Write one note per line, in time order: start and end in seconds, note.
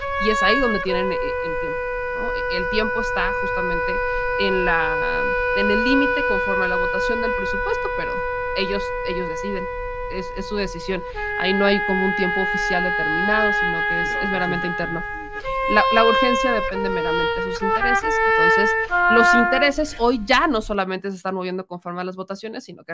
0.00 0.86 C#5
0.88 11.14 B4
11.14 15.42 G#4
15.43 16.72 C5
16.73 17.59 A#4
17.60 17.79 A4
17.79 18.00 G4
18.02 18.87 A4
18.89 19.75 F4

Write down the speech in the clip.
y es ahí donde tienen eh, el tiempo. ¿No? El tiempo está justamente en, la, en el límite conforme a la votación del presupuesto, pero ellos, ellos deciden es, su decisión. Ahí no hay como un tiempo oficial determinado, sino que es, meramente interno. La, la, urgencia depende meramente de sus intereses. Entonces, los intereses hoy ya no solamente se están moviendo conforme a las votaciones, sino que